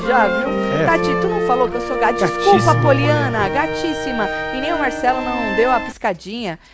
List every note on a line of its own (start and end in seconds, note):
0.00 0.43 A3
0.00 0.85 C4
0.00 0.43 C5
0.00 0.44 F5
0.43 0.85 G3
0.43 0.85 A#4
0.43 0.84 D#5
0.84 1.70 F3
0.84 3.38 F4
0.84 1.71 A4
0.84 1.26 D5
1.28 1.70 D#5
1.70 2.54 A#3
1.70 5.09 A#4
1.70 3.40 D5
2.54 3.38 A#2
3.38 4.21 D#3
3.38 5.92 D#4
3.38 5.07 G5
4.21 4.63 D#4
4.64 5.06 D4
5.07 5.92 C4
5.07 5.92 C5
5.07 5.91 A5